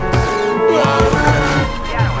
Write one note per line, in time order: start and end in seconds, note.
0.00 0.27 F#3
0.00 0.54 F#4
0.00 1.66 A4
0.00 1.09 C#5
0.28 0.56 G#3
0.54 1.13 A3
0.54 1.10 E4
1.13 1.66 D3
1.13 1.37 D4
1.13 1.66 F#5
1.37 1.65 C#4